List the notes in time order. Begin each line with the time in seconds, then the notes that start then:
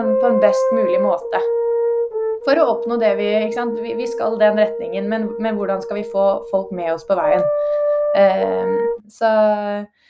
0.00 C5
1.21 A#4
2.11 A4
2.41 A#4
7.20 D5
8.38 A#4